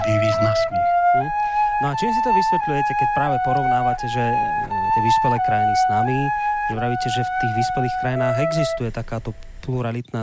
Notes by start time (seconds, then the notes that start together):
0.00 E5
0.70 F5
1.20 G#5
1.92 A5
2.60 G#5
3.26 F#5
3.97 G#5
4.69 A5
5.36 F#5
6.04 G#5
6.74 F#5
8.11 E5